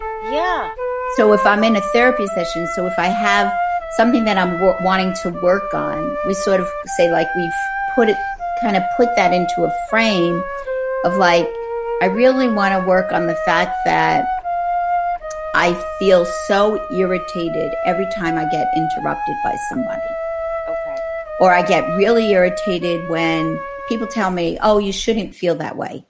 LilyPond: \new Staff \with { instrumentName = "flute" } { \time 4/4 \tempo 4 = 79 a'4 b'8 c''8 d''4 e''4 | f''4 e''2 d''4~ | d''4 g''2 f''4~ | f''4 cis''4 c''4 ais'4 |
cis''4 dis''4 fis''4 f''4 | dis''2. e''4 | fis''4 gis''4 e''2 | dis''4 e''8 dis''8 cis''2 | }